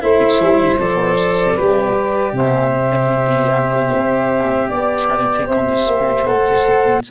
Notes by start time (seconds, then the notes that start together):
0.00 A3 E4 C5 E5
0.41 G3
0.79 F3 A4 D5
1.54 G3 G4 B4
2.32 C3 C5 E5
3.92 C4
4.69 B3 D5
5.45 C4 C5 E5
5.87 A#3
6.25 A3 A4 F#5